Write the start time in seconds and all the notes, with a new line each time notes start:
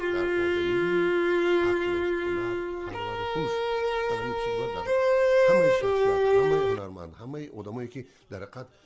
0.00 F4
2.93 A#4
4.86 C5
5.81 G4